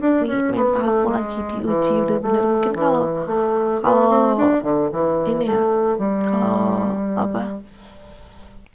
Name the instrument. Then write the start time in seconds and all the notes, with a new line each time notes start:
bassoon
0.00 D4
0.26 C#4
0.56 B3
0.83 A3
1.07 G#3
1.66 E3
2.22 A3
2.74 E3
3.26 A3
3.83 B3
4.08 C4
4.36 D4
4.62 D3
4.91 E3
5.45 A3
5.98 G3